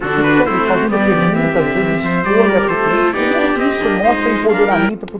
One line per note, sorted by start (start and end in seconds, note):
0.00 0.46 D3
0.00 0.46 D4
0.00 0.45 F#4
0.00 0.23 A4
0.23 0.45 B4
0.45 0.90 A3
0.45 0.87 C4
0.45 0.66 E4
0.45 0.90 C5
0.66 0.89 F#4
0.87 1.12 G3
0.87 1.32 B3
0.87 2.04 G4
0.87 1.35 D5
1.14 1.34 F3
1.33 1.55 E3
1.33 2.22 C4
1.33 2.24 E5
1.55 1.77 D3
1.78 2.01 E3
2.02 2.24 F3
2.02 2.47 C5
2.24 2.69 G3
2.24 2.91 G4
2.24 2.68 D5
2.47 2.69 A#4
2.68 3.14 A3
2.68 3.13 A4
2.68 3.12 C5
2.91 3.13 F4
3.12 3.55 B3
3.12 3.35 D#4
3.12 4.03 G4
3.12 3.57 D5
3.35 3.57 D4
3.55 3.77 C4
3.55 3.80 C4
3.55 4.48 D#5
3.80 4.01 A#3
3.80 4.02 D4
4.01 4.68 G#3
4.01 4.47 D#4
4.01 4.47 C5
4.48 4.70 D4
4.48 4.89 A#4
4.48 4.71 F5
4.69 4.89 G3
4.69 4.89 E4
4.69 4.89 G5